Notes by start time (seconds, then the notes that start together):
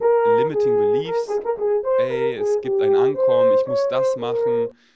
0.00 A#4
0.52 G#4
1.05 A#4
1.28 G#4
1.44 A#4
1.57 G#4
1.83 C5
2.09 A#4
2.36 G#4
2.63 G4
3.14 C5
3.65 C#5
3.92 C5
4.18 A#4